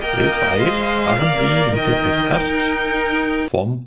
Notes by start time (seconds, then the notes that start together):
0.00 A#3 A#4 D#5 G5
0.57 G#3 C5 F5
1.17 A#3 A#4 D5
1.72 D#3 D#5 G5
2.31 D#4 A#4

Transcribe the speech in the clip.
weltweit, fahren Sie mit der S8 vom